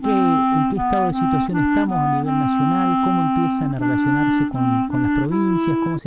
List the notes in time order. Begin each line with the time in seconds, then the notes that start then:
0.00 C4
0.74 B3
1.11 C4
1.50 D4
1.87 B3
2.23 C4
3.78 D4
4.51 C4
4.88 D4
5.28 E4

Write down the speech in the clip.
qué, ¿En qué estado de situación estamos a nivel nacional? ¿Cómo empiezan a relacionarse con las provincias? ¿Cómo se